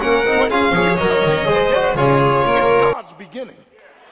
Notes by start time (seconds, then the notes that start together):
0.00 A#3 C#4 A#4 F#5
0.25 C4 D#4
0.49 C#4 F4 G#4 F5
0.71 F3 G#4 C#5
0.96 F#3 A#4 D#5
1.24 D#3
1.45 G#3 G#4 C5
1.74 F#4
1.95 C#3 F4 G#4 C#5
2.45 A#3 A#4